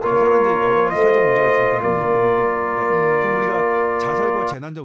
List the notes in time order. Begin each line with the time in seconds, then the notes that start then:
0.00 A#3 F4 A#4 C#5
0.89 A3 C5 D#5
1.81 A#3 A#4 D5